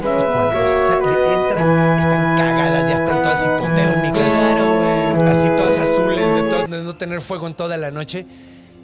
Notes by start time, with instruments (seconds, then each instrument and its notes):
0.00 double bass G#3, horn C#4, flute B4, clarinet E5
0.27 horn B3
0.51 double bass A#3, horn F#4, flute C#5
0.99 double bass B3, flute B4, clarinet D#5
1.55 double bass E3, horn E4, clarinet G#5
3.09 double bass B3, clarinet F#5
3.37 horn D#4
3.62 double bass E3, horn E4, clarinet G#5
4.13 double bass A3, flute A4, clarinet C#5
5.11 double bass E3, flute G#4, clarinet B4
5.65 double bass G#3, flute B4
6.15 double bass A3, flute A4, clarinet C#5
6.44 flute G#4